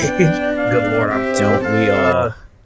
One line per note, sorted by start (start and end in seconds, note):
0.00 1.09 B3
0.00 1.09 D4
0.00 1.10 D5
0.00 0.53 G5
0.56 1.09 F5
1.09 2.13 C4
1.09 1.61 G4
1.09 2.13 C5
1.09 1.62 E5
1.61 2.13 A4
1.61 2.13 F5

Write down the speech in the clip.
page. Good lord i'm old. Don't we all? uh,